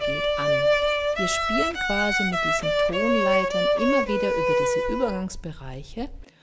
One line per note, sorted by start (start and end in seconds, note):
0.00 1.15 D5
1.15 1.73 E5
1.74 2.32 F#5
2.32 2.61 E5
2.62 2.91 D5
2.92 3.50 C#5
3.50 3.78 D5
3.78 4.06 C#5
4.06 5.22 B4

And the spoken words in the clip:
geht, an. Wir spielen quasi mit diesen Tonleitern immer wieder über diese Übergangsbereiche